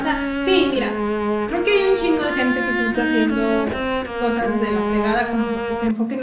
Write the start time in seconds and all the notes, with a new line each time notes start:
0.00 C#4
0.75 G#3
1.49 A#3
2.21 F4
2.94 D#4
3.29 C#4
3.73 C4
4.05 A#3
4.45 G#3
5.18 A#3